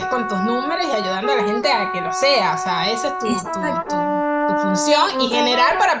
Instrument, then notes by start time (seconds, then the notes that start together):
trombone
0.00 F#4
1.22 G#4
1.63 F#4
3.45 E4
3.87 D4
5.09 C4
5.31 D4
5.50 E4
5.73 F#4